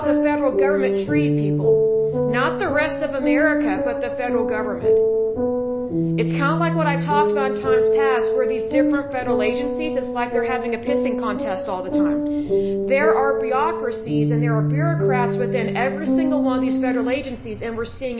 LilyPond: \new Staff \with { instrumentName = "tuba" } { \time 4/4 \tempo 4 = 112 d'4 g4 d4 a4 | b4 cis'4 d'4 cis'4 | b4 a4 b4 e4~ | e4~ e16 gis4 a4.~ a16~ |
a16 d'8 cis'8 b2 ais8.~ | ais16 b4 cis'4 d'4 g8.~ | g16 a2 d4.~ d16 | g2 c'2 | }